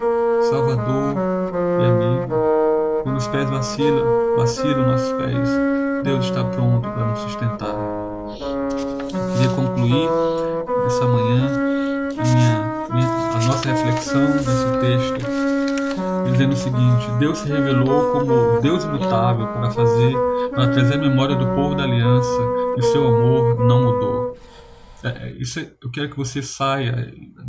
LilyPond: \new Staff \with { instrumentName = "bassoon" } { \time 4/4 \tempo 4 = 79 ais4 gis8 fis8 f4 dis4 | gis4 ais4 c'4 cis'4 | fis4 gis4 gis,4 cis4 | fis4 e4 b4 cis'4 |
dis'4 e'4 dis'8 cis'8 c'4 | cis'4 fis4 gis4 cis'8 b8 | ais8 gis8 fis8 gis8 ais8 b8 cis'4 | fis4 b4 ais4 b4 | }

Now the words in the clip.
salvador e amigo. Quando os pés vacilam, vacilam nossos pés, Deus está pronto para nos sustentar. Eu queria concluir nessa manhã a, minha, a nossa reflexão nesse texto dizendo o seguinte: Deus se revelou como Deus imutável para fazer, para trazer a memória do povo da aliança que o seu amor não mudou. É, é isso é, eu quero que você saia,